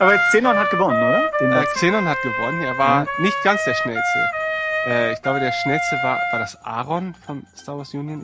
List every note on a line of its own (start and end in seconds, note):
0.00 0.41 F5
0.43 0.87 D5
0.88 1.31 D#5
1.32 1.75 D5
1.75 3.05 C5
3.05 3.46 C#5
3.46 3.90 D#5
3.94 4.32 F5
4.32 5.19 D#5
5.24 6.49 F5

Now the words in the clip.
Aber Xenon hat gewonnen, oder? Den Äh. Xenon hat gewonnen. Er war nicht ganz der schnellste. Äh, ich glaube, der schnellste war, war das Aaron von Star Wars Union.